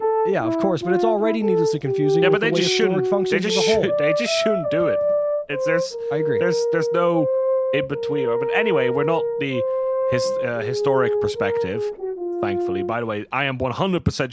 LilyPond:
\new Staff \with { instrumentName = "horn" } { \time 4/4 \tempo 4 = 148 a'4 e'4 f'4 e'8 a'8~ | a'8 g'4. fis'2~ | fis'8 a'4 d''4 e''4 d''8~ | d''4. c''4 ais'4.~ |
ais'4. c''2 ais'8~ | ais'2.~ ais'8 c''8~ | c''2 gis'2 | ais'4 gis'8 fis'8 f'2 | }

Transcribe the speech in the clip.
yeah, of course, but it's already needlessly confusing. yeah but the they way just shouldn't they just as a whole. should, they just shouldn't do it it's there's I agree. there's there's no in between but anyway we're not the his uh, historic perspective thankfully. By the way, I am 100%